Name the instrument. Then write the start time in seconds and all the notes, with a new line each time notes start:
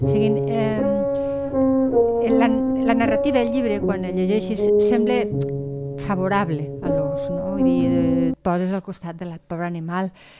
tuba
0.00 C#3
0.77 C#4
1.52 C4
1.92 A#3
2.28 C4
3.04 C#4
3.81 F#3
4.57 G#3
5.31 C#3
6.85 C#4
7.58 C4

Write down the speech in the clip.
seguint. Eh, la, la narrativa del llibre, quan el llegeixes, sembla favorable a l'os, no? Vull dir, mm. et poses al costat del pobre animal,